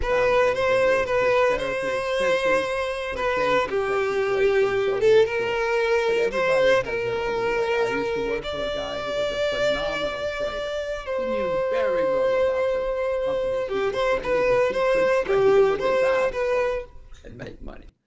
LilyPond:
\new Staff \with { instrumentName = "violin" } { \time 4/4 \tempo 4 = 114 b'4 c''4 b'4 c''4~ | c''2 b'4 g'4~ | g'4. a'8 ais'2 | c''4 ais'2. |
d''1~ | d''4 c''2.~ | c''2 g'8 c''8 b'4 | c''4 g'4 c''4 b'4 | }